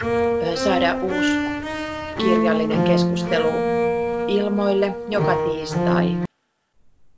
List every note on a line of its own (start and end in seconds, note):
0.01 0.54 A#3
0.54 1.09 C4
1.10 1.62 D4
1.62 2.16 D#4
2.18 2.72 A3
2.74 3.27 F3
3.27 5.18 A#3
5.19 5.73 D#3
5.73 6.26 F3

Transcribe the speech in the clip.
saada uusi kirjallinen keskustelu ilmoille joka tiistai